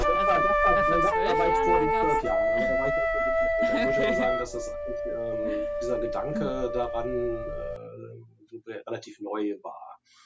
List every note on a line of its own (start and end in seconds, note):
0.02 1.11 D5
1.11 2.22 A4
2.22 4.44 E5
4.44 7.76 D5